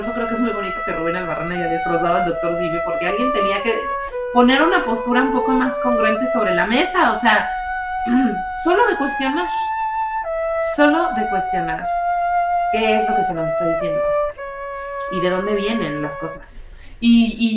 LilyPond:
\new Staff \with { instrumentName = "flute" } { \time 4/4 \tempo 4 = 117 e''2. fis''4 | f''8 e''4. d''4 cis''4 | b'2 a'4 d''4 | e''4 fis''2.~ |
fis''4 gis''4 a''2 | e''4 fis''2 f''4~ | f''4 fis''4 e''4 d''4 | cis''1 | }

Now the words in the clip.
eso creo que es muy bonito que Rubén Albarrán haya destrozado al doctor Simi, porque alguien tenía que poner una postura un poco más congruente sobre la mesa, o sea, solo de cuestionar solo de cuestionar qué es lo que se nos está diciendo y de dónde vienen las cosas. Y, y